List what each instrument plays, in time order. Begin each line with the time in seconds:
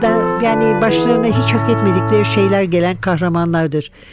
0.00 tuba F3, trombone C4, horn A4, trumpet A4
0.42 tuba D3, trombone D4, horn F4, trumpet B4
0.83 tuba E3, trombone B3, horn E4, trumpet G#4
1.28 tuba A2, trombone C#4, trumpet A4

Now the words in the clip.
da yani başlarına hiç hak etmedikleri şeyler gelen kahramanlardır.